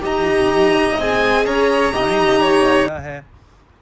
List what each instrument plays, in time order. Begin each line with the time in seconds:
0.00 cello D#4, viola G4, violin D#5 A#5
0.98 cello C4, viola G#4, violin G#5
1.45 cello C#4, violin C#5 A#5
1.92 cello D#4, viola G4, violin D#5
2.41 violin C#5